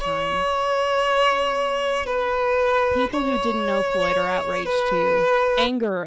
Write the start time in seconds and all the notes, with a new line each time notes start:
0.00 C#5
2.06 B4
3.12 C#5
4.65 B4